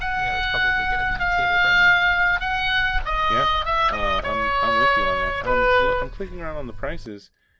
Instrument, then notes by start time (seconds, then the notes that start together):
oboe
0.00 F#5
1.19 F5
2.40 F#5
3.05 D#5
3.65 E5
3.91 D#5
4.23 C#5
5.45 B4